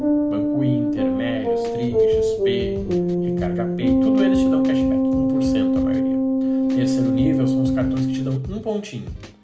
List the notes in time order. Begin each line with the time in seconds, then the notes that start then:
0.00 D4
0.97 C4
1.43 A#3
1.91 A3
2.38 G3
2.87 F3
3.81 C4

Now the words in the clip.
Banco Inter, Melios, Trig, XP, Recarga Pay, tudo eles te dão cashback, 1% a maioria. Terceiro nível são os cartões que te dão um pontinho.